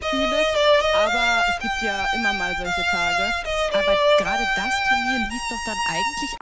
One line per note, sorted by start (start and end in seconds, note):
0.01 0.55 D#5
0.55 0.80 D5
0.80 1.06 D#5
1.06 1.59 F5
1.60 2.64 G5
2.64 3.44 F5
3.44 3.70 D#5
3.71 4.24 D5
4.24 5.30 G5
5.30 6.36 A#5